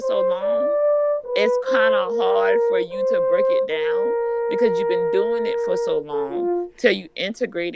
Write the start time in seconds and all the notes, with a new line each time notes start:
0.00 C5
0.39 D5
1.24 B4
1.64 C5
2.04 A#4
2.89 C5
3.69 A#4
6.09 A4
6.29 F4